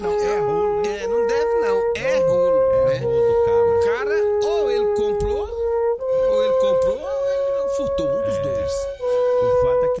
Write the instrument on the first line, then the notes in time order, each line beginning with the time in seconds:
horn
0.00 G#4
1.00 A#4
2.01 C5
3.00 A#4
3.97 G#4
5.48 A#4
5.99 C5
7.00 C#5
9.00 B4